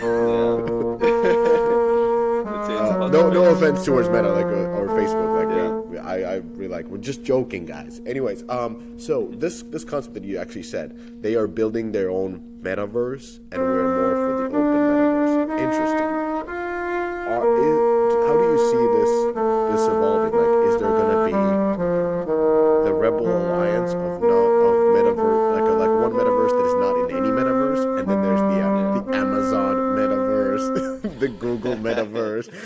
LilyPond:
\new Staff \with { instrumentName = "bassoon" } { \time 4/4 \tempo 4 = 62 ais,4 ais4. gis8 fis4 | f4 a4 ais2~ | ais1~ | ais2 c'4 d'4 |
dis'4 f'4 ais2 | a4 ais8 a8 g8 f8 dis4 | f4 ais4 a4 b4 | c'4 g4 c'2 | }